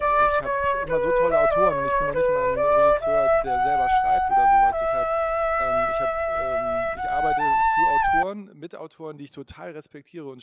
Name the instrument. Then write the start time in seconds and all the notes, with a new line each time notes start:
flute
0.00 D5
0.43 C#5
0.88 B4
1.30 E5
1.50 D5
1.69 C#5
2.14 B4
2.56 D5
3.01 E5
3.44 F#5
4.29 G5
4.72 E5
6.96 F#5
7.38 A5
8.02 G5